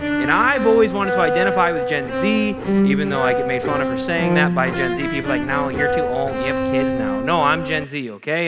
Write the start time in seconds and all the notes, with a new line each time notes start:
0.00 D4
0.52 C4
1.02 B3
2.07 C4
2.64 G3
3.12 B3
3.67 C4
4.17 F3
4.72 F4
4.98 E4
5.24 D4
5.48 C4
5.77 B3
6.29 C4